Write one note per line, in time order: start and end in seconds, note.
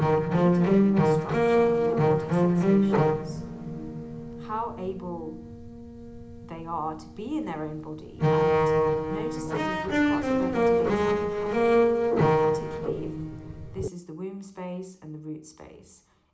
0.00 0.32 D#3
0.32 0.65 F3
0.65 0.97 G3
0.97 1.30 D#3
1.32 1.98 A#3
1.98 2.30 D#3
2.30 2.61 F3
2.61 2.94 G3
2.96 3.28 D#3
3.28 8.21 A#3
8.21 9.53 D#3
9.56 9.89 D#4
9.90 10.22 D4
10.22 10.53 C4
10.53 10.86 A#3
10.88 11.52 G#3
11.52 12.18 A#3
12.19 12.85 D#3